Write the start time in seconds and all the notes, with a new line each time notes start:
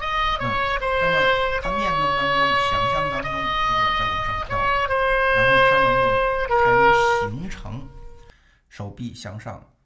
0.00 D#5
0.39 C#5
0.81 C5
1.62 C#5
3.22 D#5
4.49 C#5
4.88 C5
6.49 A#4